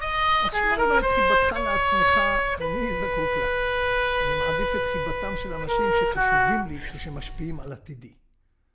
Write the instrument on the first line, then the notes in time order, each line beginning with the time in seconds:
oboe
0.00 D#5
0.52 G#4
0.77 A#4
1.01 C5
1.54 C#5
2.59 B4
5.67 A#4
6.15 F#4